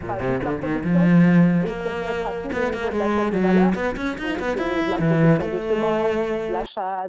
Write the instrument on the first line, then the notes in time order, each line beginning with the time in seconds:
cello
0.01 A#2
0.19 C3
0.43 D3
0.62 D#3
0.84 F3
1.66 A#3
2.52 B3
2.73 A#3
2.91 G#3
3.32 F#3
3.74 B3
3.96 C#4
4.18 D#4
4.39 B3
4.57 E4
4.99 E3
5.41 A3